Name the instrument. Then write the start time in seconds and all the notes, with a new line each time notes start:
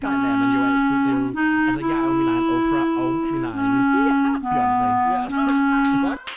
clarinet
0.02 C#4
1.33 D#4
1.79 E4
3.53 C#4
4.41 B3
5.27 C#4